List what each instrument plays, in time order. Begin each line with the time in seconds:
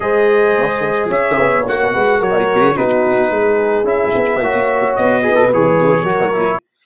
0.00 tuba G#3, trombone G#4, horn C5, trumpet D#5
1.08 tuba C#4, horn C#5, trumpet E5
1.37 tuba B3
1.67 tuba A#3, trombone F#4, trumpet F#5
1.93 tuba G#3, horn B4
2.19 tuba F#3, horn A#4, trumpet C#5
2.75 tuba B3, trombone D#4, horn F#4, trumpet B4
3.30 tuba G#3, horn G#4
3.83 tuba C#4, trombone E4, trumpet E5
4.14 tuba B3
4.41 tuba A#3, trombone F#4, horn C#5
4.95 tuba B3, trumpet D#5
5.20 trombone G#4, horn B4
5.35 trombone A4
5.53 tuba E3, trombone G#4, trumpet C#5
6.01 tuba F#3, trombone F#4, horn A#4
6.33 trombone E4